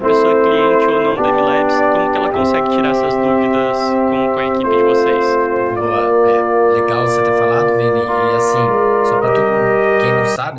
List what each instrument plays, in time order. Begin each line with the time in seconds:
0.00 tuba A3, trombone C4, horn E4, trumpet C5
1.16 tuba B3, trombone D4, horn G4, trumpet D5
2.32 trombone C4, tuba C4, trumpet E5
4.63 tuba A3, horn F4, trumpet C5
5.75 trombone A#3, tuba A#3, trumpet D5
8.07 trombone F4, horn A#4
8.68 tuba G#3
9.21 tuba G3, trombone G4, trumpet D#5